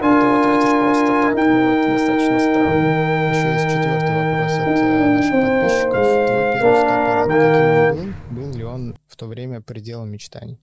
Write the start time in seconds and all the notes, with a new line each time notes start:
0.00 D4 F4 A#4 G#5
1.33 D#4 G5
2.65 D#3
4.66 D#4
4.98 D4
5.31 C4 C5
5.62 A#3
5.92 G#3 F5
6.60 A#3 D4 A#4
7.25 D#3 A#3 G5